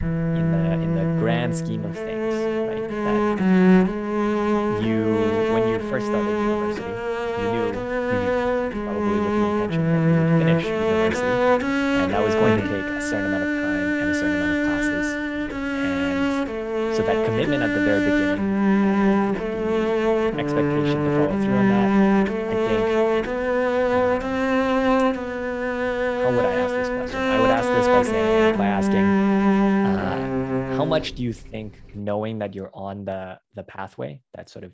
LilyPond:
\new Staff \with { instrumentName = "cello" } { \time 4/4 \tempo 4 = 62 e2 a4 gis8 fis8 | gis4 a4 gis4 ais4 | b4 gis4 e4 a8 b8 | cis'8 a8 d'2. |
cis'4 a4 d'4 g4 | a4 d4 g4 a4 | b4 c'4 b2 | c'8 b8 a8 g4. c4 | }